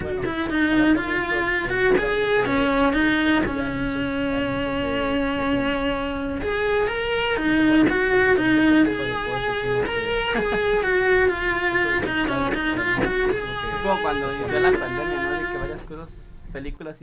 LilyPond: \new Staff \with { instrumentName = "cello" } { \time 4/4 \tempo 4 = 122 fis'8 e'8 dis'4 f'4. fis'8 | gis'4 cis'4 dis'4 cis'4~ | cis'1~ | cis'4 gis'4 ais'4 dis'4 |
fis'4 dis'4 gis'2 | ais'4 gis'4 fis'4 f'4~ | f'8 dis'8 cis'8 dis'8 f'8 fis'8 gis'4~ | gis'4. fis'8 f'2 | }